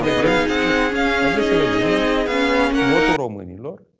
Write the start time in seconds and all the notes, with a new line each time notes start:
0.00 B3 D#4 G#4 D#5
0.25 F5
0.48 C4 F#5
0.90 C#4 F5
1.37 D#4 D#5
1.81 C4
2.26 B3 C#4 F5
2.70 A#3 A#4 F#5
2.95 D#4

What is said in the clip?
afară... vedem cine. Haideți să vedem votul românilor,